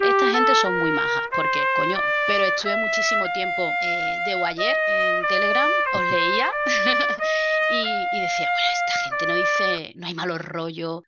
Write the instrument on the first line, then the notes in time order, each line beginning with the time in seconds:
trumpet
0.00 G4
0.33 A4
0.64 A#4
1.31 C5
1.94 D5
2.64 E5
3.24 F5
4.57 D#5
5.21 D5
5.86 C5
6.51 D5
7.18 D#5
7.84 F5
9.10 D5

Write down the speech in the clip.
Esta gente son muy majas, porque, coño, pero estuve muchísimo tiempo eh, de ayer en Telegram, os leía y, y decía, bueno, esta gente no dice, no hay malos rollos.